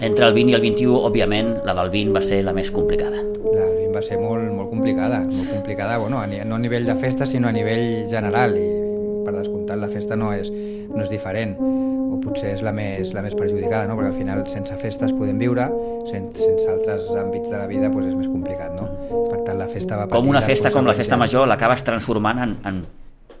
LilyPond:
\new Staff \with { instrumentName = "tuba" } { \time 4/4 \tempo 4 = 88 gis2 cis'4 g4 | gis4 a4 ais4 c'4 | cis'2 c'4 ais4 | gis1 |
cis'4 c'4 cis'4 fis8 gis8 | ais8 c'8 cis'4 c'4 ais4 | a4 ais4 c'4 cis'4 | ais4 fis4 gis4 cis4 | }